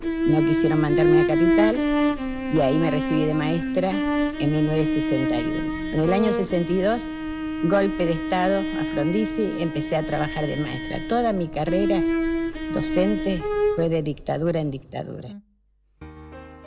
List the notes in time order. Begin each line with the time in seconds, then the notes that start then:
0.03 E4
0.88 F4
1.30 E4
1.75 D4
2.16 C4
3.90 D4
4.33 D#4
6.04 A#3
6.50 D#4
11.65 E4
12.54 D#4
13.39 G#4